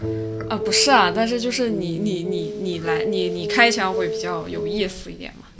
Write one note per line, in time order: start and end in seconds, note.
0.00 0.55 A2
0.58 0.85 A3
0.85 1.11 G#3
1.11 1.67 F#3
1.67 2.22 E3
2.22 2.78 G#3
2.83 3.38 A3
3.38 3.89 G#3
3.89 4.45 A3
4.50 4.77 G#3
4.77 5.04 F#3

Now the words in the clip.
啊。啊，不是啊，但是就是你你你你来你你开枪会比较有意思一点嘛。